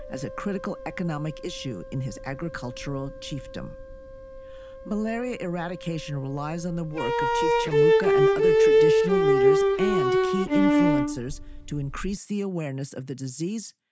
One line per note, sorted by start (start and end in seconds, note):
0.00 6.97 C5
6.97 7.67 A#4
7.71 8.04 A4
8.04 8.39 G4
8.39 9.08 A4
9.08 9.77 G4
9.77 10.47 F#4
10.47 11.17 D4